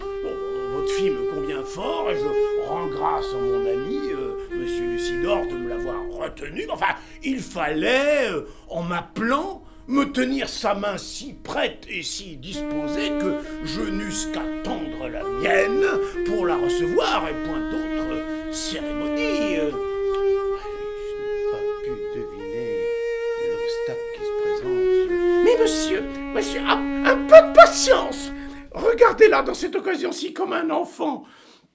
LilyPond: \new Staff \with { instrumentName = "viola" } { \time 4/4 \tempo 4 = 67 g'2 gis'4 g'4~ | g'4 f'2 dis'4~ | dis'1~ | dis'2 d'4 dis'4~ |
dis'4 g'4 f'4 dis'4~ | dis'4 d'4 g'4 gis'4~ | gis'4 ais'2 gis'8 fis'8 | f'8 dis'8 cis'2. | }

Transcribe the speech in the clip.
votre fille me convient fort et je rends grâce à mon ami, euh, monsieur Lucidor, de me l'avoir retenu. Enfin, il fallait, euh, en m'appelant, me tenir sa main si prête et si disposée que je n'eusse qu'à tendre la mienne pour la recevoir et point d'autre cérémonie. Euh, je n'ai pas pu deviner l'obstacle qui se présente. Mais monsieur, monsieur, un, peu de patience Regardez-la dans cette occasion-ci comme un enfant.